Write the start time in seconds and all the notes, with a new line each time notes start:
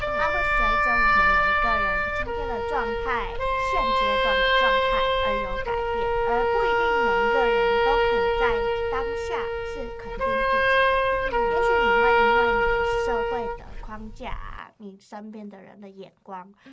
0.00 D5
2.26 A#4
3.39 C5
5.66 A#4
10.19 C5
11.32 A#4